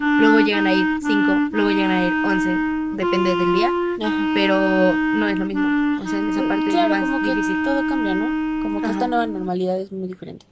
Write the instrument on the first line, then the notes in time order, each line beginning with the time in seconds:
clarinet
0.00 D4
0.49 D#4
1.01 D4
1.50 D#4
2.99 F4
4.00 D#4
5.50 D4
6.02 D#4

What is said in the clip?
Luego llegan a ir 5, luego llegan a ir 11, depende del día. Ajá. Pero no es lo mismo. O sea, en esa parte claro, es más como que difícil. todo cambia, ¿no? Como que Ajá. esta nueva normalidad es muy diferente.